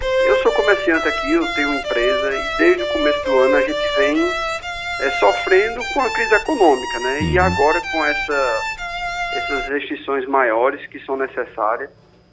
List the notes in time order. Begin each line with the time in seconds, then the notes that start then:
0.01 C5
0.45 D5
0.93 E5
1.40 F5
1.83 D5
2.31 E5
2.78 D5
3.23 C5
3.68 D5
4.14 E5
4.62 F5
5.80 G5
5.98 A5
6.45 A#5
7.39 A5
7.83 G5
8.31 A5
8.77 F5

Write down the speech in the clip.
eu sou comerciante aqui, eu tenho uma empresa e desde o começo do ano a gente vem é, sofrendo com a crise econômica, né? Uhum. E agora com essa, essas restrições maiores que são necessárias,